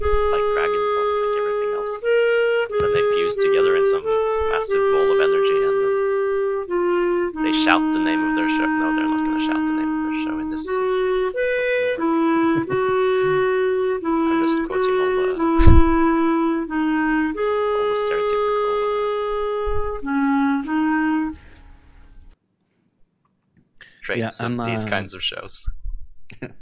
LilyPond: \new Staff \with { instrumentName = "clarinet" } { \time 4/4 \tempo 4 = 90 gis'2. ais'4 | gis'4 g'4 a'4 g'4~ | g'2 f'4 dis'4~ | dis'1 |
fis'4 b'4 e'4 fis'4~ | fis'4 e'4 fis'4 e'4~ | e'4 dis'4 gis'2~ | gis'2 cis'4 dis'4 | }